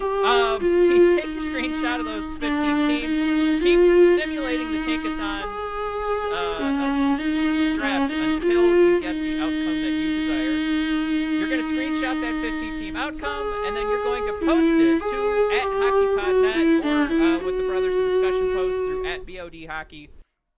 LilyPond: \new Staff \with { instrumentName = "viola" } { \time 4/4 \tempo 4 = 100 g'4 f'4 dis'2 | d'4 dis'4 f'4 dis'4~ | dis'4 gis'2 cis'4 | dis'4 cis'8 dis'8 f'4 dis'4~ |
dis'1~ | dis'2 gis'2 | e'4 gis'4 g'4 fis'8 e'8 | d'8 e'8 fis'2. | }